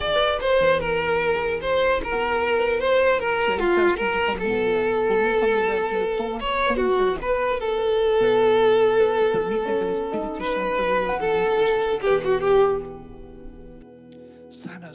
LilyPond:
\new Staff \with { instrumentName = "violin" } { \time 4/4 \tempo 4 = 150 d''4 c''4 ais'2 | c''4 ais'2 c''4 | ais'4 f'4 ais'4 a'4~ | a'1 |
cis''4 fis'4 b'4 a'4~ | a'1~ | a'2 b'2 | a'2 g'8 fis'8 g'4 | }